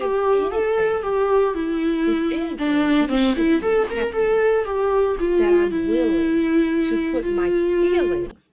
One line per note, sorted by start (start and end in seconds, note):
0.00 0.51 G4
0.51 1.02 A4
1.02 1.54 G4
1.54 2.57 E4
2.58 3.08 D4
3.08 3.34 C4
3.36 3.61 E4
3.61 3.87 A4
3.90 4.12 A#4
4.12 4.64 A4
4.64 5.16 G4
5.19 5.70 F4
5.70 7.22 E4
7.22 8.26 F4